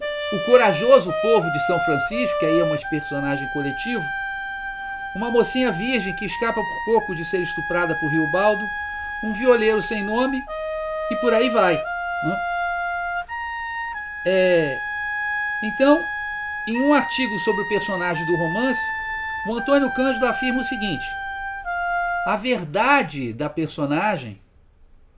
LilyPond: \new Staff \with { instrumentName = "clarinet" } { \time 4/4 \tempo 4 = 86 d''4. dis''8 f''4 d''4 | g''1~ | g''4 ais''4 gis''2~ | gis''2. dis''4~ |
dis''4 f''2 ais''4 | gis''1 | ais''2 a''2 | g''2. f''4 | }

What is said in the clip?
O corajoso povo de São Francisco, que aí é um personagem coletivo. Uma mocinha virgem que escapa por pouco de ser estuprada por Riobaldo. Um violeiro sem nome. E por aí vai. Né? É, então, em um artigo sobre o personagem do romance, o Antônio Cândido afirma o seguinte: a verdade da personagem